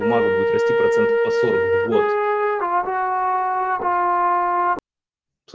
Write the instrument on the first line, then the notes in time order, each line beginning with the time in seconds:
trombone
0.00 A#4
1.91 G#4
2.60 F4
2.84 F#4
3.81 F4